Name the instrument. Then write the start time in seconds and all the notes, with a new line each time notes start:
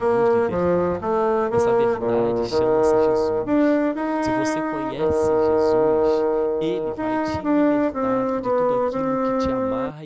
bassoon
0.00 A#3
0.50 F3
1.00 A3
1.50 A#3
1.99 A#2
2.50 D#3
3.45 D4
3.95 D#4
4.97 D#3
6.96 D#4
7.43 D4
7.93 C4
8.42 B3
8.91 C4